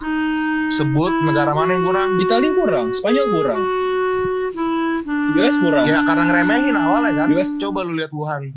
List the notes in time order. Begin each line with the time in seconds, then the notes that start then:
0.01 D#4
1.03 E4
1.52 F#4
3.03 G#4
3.51 F#4
4.53 E4
5.04 D4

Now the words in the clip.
sebut negara mana yang kurang? Italia kurang, Spanyol kurang. US kurang. Ya karena ngeremehin awalnya kan. US Coba lu lihat Wuhan.